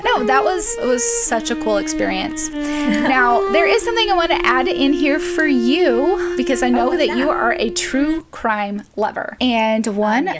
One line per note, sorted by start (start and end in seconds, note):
0.01 0.65 G#4
0.65 1.26 A#4
1.26 2.52 D#4
2.52 3.14 D4
3.14 3.77 G4
3.81 7.91 F4
7.92 8.20 D#4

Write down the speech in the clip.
no, that was it was such a cool experience. now there is something I want to add in here for you because I know oh, that, that, you are a true crime lover, and um, one yes.